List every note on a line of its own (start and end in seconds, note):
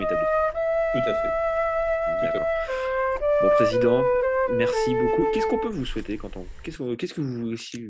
0.00 0.51 D#5
0.53 2.67 E5
2.67 3.18 C5
3.20 3.70 D5
3.71 4.22 B4
4.22 4.47 C5
4.47 4.72 B4
4.72 5.74 A4